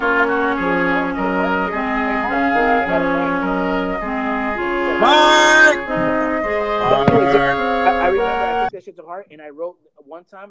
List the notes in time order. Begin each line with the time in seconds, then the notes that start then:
0.00 A#3 C#4 F4 C#5
0.28 F#4
0.55 F3 G#4
1.14 F#3 A#4 D#5
1.71 G#3 C4 G#4
2.26 C#3 C#4 F5
2.53 D#3 C4
2.84 F3 C#4 C#5
3.40 F#3 A#4 D#5
4.00 G#3 C4 G#4
4.54 C#3 F4 C#5
5.85 C4 D#4 D#5
6.42 G#3 G#4 C5
6.98 C#4 C#5 F5
7.56 C4
8.15 A#3 A#4 F#5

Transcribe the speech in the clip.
I'm gonna get. Oh shit, Mark's here. Hey, Mark, say hi to Frank. He said hi. Mark! Anyways. I, I remember I took that shit to heart, and I wrote one time.